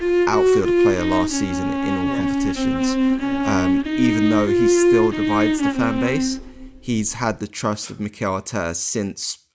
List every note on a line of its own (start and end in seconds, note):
0.00 0.29 F4
0.29 0.61 F#4
0.64 0.95 F4
0.97 1.29 D#4
1.30 2.55 C#4
2.55 3.19 C4
3.19 3.83 C#4
3.85 4.46 D#4
4.46 5.10 F4
5.12 5.59 D#4
5.59 5.73 C#4
5.73 6.37 C4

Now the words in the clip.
outfield player last season in all Yes. competitions. Yes. Um, even though he still divides the fan base, he's had the trust of Mikel Arteta since